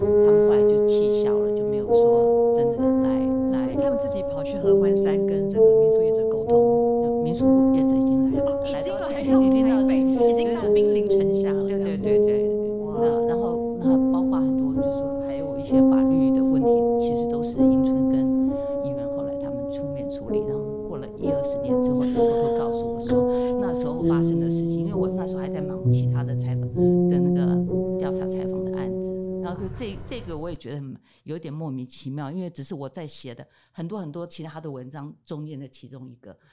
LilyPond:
\new Staff \with { instrumentName = "tuba" } { \time 4/4 \tempo 4 = 65 gis2 ais4 c'4 | cis'4 g4 a4 ais4 | c'4 cis'4 c'4 ais8 gis8 | g4 gis4 ais4 c'4 |
cis'4 c'4 ais4 c'4 | cis'2 gis4 cis'8 b8 | ais4 b4 e4 fis4 | b,4 f4 fis2 | }